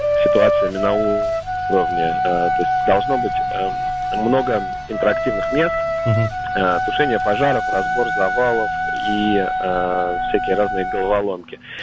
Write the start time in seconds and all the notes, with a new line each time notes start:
0.00 D5
0.72 E5
1.40 F#5
4.89 E5
6.29 F#5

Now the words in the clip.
ситуациями на уровне. То есть должно быть много интерактивных мест, Угу. Э, тушение пожаров, разбор завалов и э, всякие разные головоломки.